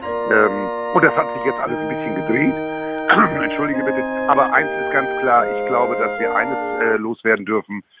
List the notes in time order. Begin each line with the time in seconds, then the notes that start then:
0.00 A#3 F4 D5 A#5
1.64 D#3 D#4 A#4 G5
2.48 D#4
3.31 D4
3.70 C4 C5 G#5
4.52 A#3 G4 G5
5.33 G#3 C5 F5
6.17 A#3 D4 A#4
6.58 G#4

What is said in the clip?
Ähm, und das hat sich jetzt alles ein bisschen gedreht. Entschuldige bitte. Aber eins ist ganz klar, ich glaube, dass wir eines äh, loswerden dürfen.